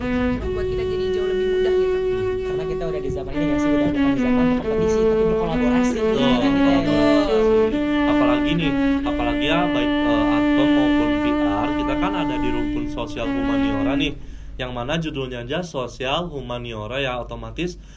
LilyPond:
\new Staff \with { instrumentName = "viola" } { \time 4/4 \tempo 4 = 136 b4 fis'2.~ | fis'2.~ fis'8 d'8~ | d'4 cis'8 b4 a4.~ | a8 b4 a8 b8 cis'4 d'8~ |
d'8 a4 d'2 cis'8~ | cis'8 d'2.~ d'8~ | d'1~ | d'2 cis'2 | }